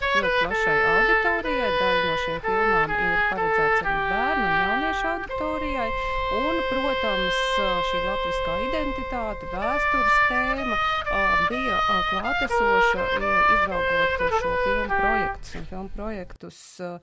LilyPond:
\new Staff \with { instrumentName = "oboe" } { \time 4/4 \tempo 4 = 125 cis''8 b'8 a'2 b'4~ | b'4 a'4 gis'4 a'4 | g'2. c''4~ | c''1~ |
c''1 | d''2 dis''4 d''4 | dis''4. f''8 ais'4 c''8 d''8~ | d''8 c''4 b'16 a'16 b'4 g'4 | }